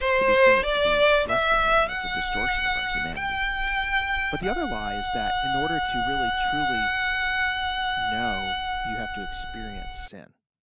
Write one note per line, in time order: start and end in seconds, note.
0.00 0.63 C5
0.63 1.26 D5
1.28 1.88 E5
1.88 3.14 F#5
3.16 4.42 G5
4.42 10.08 F#5